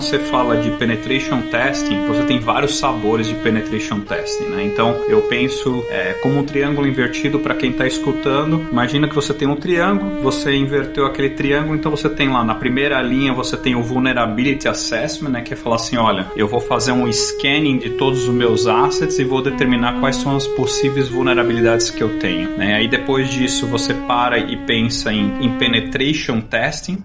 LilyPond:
\new Staff \with { instrumentName = "viola" } { \time 4/4 \tempo 4 = 74 d'4 dis'4 d'4 dis'4~ | dis'4 gis'2 ais'4 | dis'1 | d'4 dis'2.~ |
dis'1 | gis'2 fis'2 | b4 gis'4 f'4 dis'4 | cis'2. c'4 | }